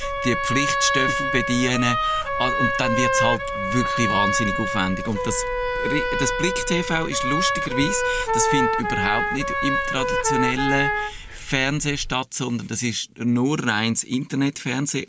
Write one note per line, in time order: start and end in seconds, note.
0.00 1.71 C#5
1.71 2.24 D#5
2.24 2.81 C#5
2.81 3.38 C5
3.38 5.09 C#5
5.14 7.10 B4
7.10 7.67 C#5
7.69 8.26 B4
8.26 8.82 A4
8.82 9.38 G#4
9.38 9.96 C#5
9.97 10.23 B4
10.23 10.52 A4
10.56 11.13 G#4